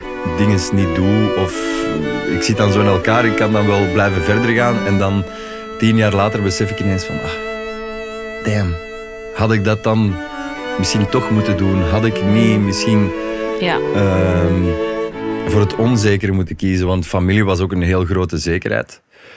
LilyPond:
<<
  \new Staff \with { instrumentName = "violin" } { \time 4/4 \tempo 4 = 119 b'4. cis''8 d''4 e''4 | fis''4 d''4 e''4 fis''4 | g''4 fis''4 e''2~ | e''1~ |
e''1 | fis''2 e''8 d''8 cis''4 | d''4 b'4 cis''4 b'4~ | b'4 cis''4 a'2 | }
  \new Staff \with { instrumentName = "violin" } { \time 4/4 fis'2 b'4 a'4~ | a'4 b'4 a'2 | g'4 d''4 a'2~ | a'1~ |
a'1~ | a'4 b'2 a'4~ | a'4 b'4. a'4. | gis'4 a'4 e'4 fis'4 | }
  \new Staff \with { instrumentName = "viola" } { \time 4/4 d'4. e'8 fis'4 e'4 | d'8 e'8 fis'4 e'4 d'8 cis'8 | d'2 cis'2~ | cis'1~ |
cis'1 | d'2 e'2 | fis'4 e'2 fis'4 | e'2 cis'4 d'4 | }
  \new Staff \with { instrumentName = "cello" } { \time 4/4 b2. cis'4 | d'8 cis'8 b4 cis'4 d'4 | b4 g4 a2~ | a1~ |
a1 | d'8 cis'8 b8 a8 gis4 a4 | fis4 gis4 a4 d4 | e4 a4 a,4 d4 | }
>>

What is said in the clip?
dingen niet doe of eh, ik zit dan zo in elkaar, ik kan dan wel blijven verder gaan en dan tien jaar later besef ik ineens van, ah, damn, had ik dat dan misschien toch moeten doen? Had ik niet misschien ja. ehm, voor het onzekere moeten kiezen? Want familie was ook een heel grote zekerheid.